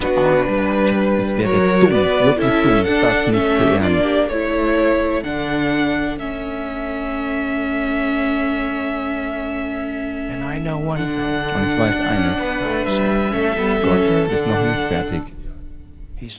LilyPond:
<<
  \new Staff \with { instrumentName = "violin" } { \time 4/4 \tempo 4 = 126 b'2. cis''4 | d''4 e''4 fis''4 e''4 | d''4 cis''2 fis''4~ | fis''4 e''2.~ |
e''1~ | e''2. fis''4~ | fis''2. e''4~ | e''2 fis''2 | }
  \new Staff \with { instrumentName = "violin" } { \time 4/4 fis'4 b'2 ais'4 | b'4 a'2~ a'8 g'8 | f'8 g'8 a'2.~ | a'1~ |
a'1~ | a'1~ | a'2 b'2 | a'1 | }
  \new Staff \with { instrumentName = "viola" } { \time 4/4 d'2. fis'4~ | fis'4 e'4 d'4 cis'4 | d'4 e'2 d'4~ | d'4 cis'2.~ |
cis'1~ | cis'2. d'4~ | d'1 | cis'8 b8 cis'4 d'2 | }
  \new Staff \with { instrumentName = "cello" } { \time 4/4 b4 g2 fis4 | b4 cis'4 d'4 a4 | ais4 a2 d4~ | d4 a2.~ |
a1~ | a2. d4~ | d4 d'8 cis'8 b8 a8 g4 | a8 g8 fis8 e8 d2 | }
>>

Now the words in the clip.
to honor that. es wäre dumm, wirklich dumm, das nicht zu ehren. And I know one thing Und ich weiß eines, God is not done. Gott ist noch nicht fertig. He's